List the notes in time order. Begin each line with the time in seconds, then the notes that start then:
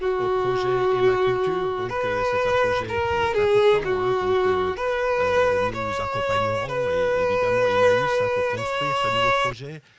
0.00 F#4
1.89 B4
2.88 A#4
3.34 G#4
3.84 F#4
4.76 B4
5.74 C#5
6.68 B4
8.56 C#5